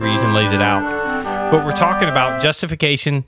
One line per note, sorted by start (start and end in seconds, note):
0.00 0.41 C3
0.00 0.39 E4
0.00 0.83 G4
0.00 0.40 C5
0.40 0.81 G3
0.40 1.04 D4
0.40 0.79 B4
0.79 1.23 D3
0.79 1.23 F#4
0.79 1.21 A4
1.04 1.23 C4
1.23 1.64 G2
1.23 2.06 B3
1.23 1.64 D4
1.23 1.64 G4
1.66 2.07 G3
1.66 2.47 G4
1.66 2.08 D5
2.07 2.47 C4
2.07 2.47 E5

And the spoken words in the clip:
we're using lays it out but we're talking about justification